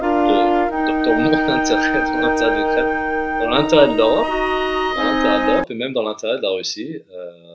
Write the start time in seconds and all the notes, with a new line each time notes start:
0.00 D4 F4 A#4 F5
0.68 D#4 G5
2.15 D#3
3.52 D#4 A#5
4.22 F#4 D#5
4.94 C4 D#4 G#5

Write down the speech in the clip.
de, dans mon intérêt, dans l'intérêt de l'Ukraine, dans l'intérêt de l'Europe, dans l'intérêt de l'Europe et même dans l'intérêt de la Russie